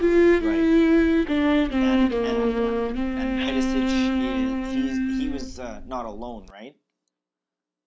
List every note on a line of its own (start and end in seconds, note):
0.00 0.41 F4
0.41 1.26 E4
1.28 1.70 D4
1.70 2.10 C4
2.10 2.95 A#3
2.95 5.49 C4